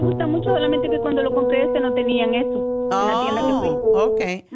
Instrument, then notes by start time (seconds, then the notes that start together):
tuba
0.00 B2
0.45 B3
0.87 A#3
1.30 B3
3.39 C4
3.63 B3
3.82 A3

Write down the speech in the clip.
gusta mucho, solamente que cuando lo compré este no tenían eso. Oh, ok.